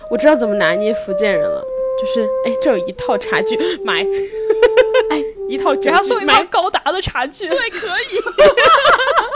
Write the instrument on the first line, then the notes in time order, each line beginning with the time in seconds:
horn
0.00 D#5
1.07 D5
1.61 C5
2.96 B4
3.22 A4
3.76 G4
4.29 A4
5.35 G4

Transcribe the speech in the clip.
我知道怎么拿捏福建人了，就是哎，这有一套茶具，买，哎，一套酒给他送一套高达的茶具，对，可以。